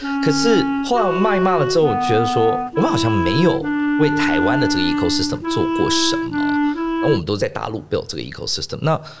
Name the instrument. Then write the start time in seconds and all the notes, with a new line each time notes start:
clarinet
0.00 C#4
0.93 F#4
1.80 B3
2.73 E4
3.60 D4
5.41 E4
6.29 D4
6.74 E4